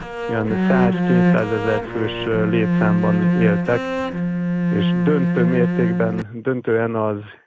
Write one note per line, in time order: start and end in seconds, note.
0.00 0.45 A#3
0.49 0.93 F#3
0.93 1.38 F3
1.38 1.84 A#3
1.85 2.31 A#2
2.32 3.66 F3
3.66 4.11 C4
4.12 6.18 F3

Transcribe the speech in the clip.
olyan 100-200 ezer fős létszámban éltek, és döntő mértékben, döntően az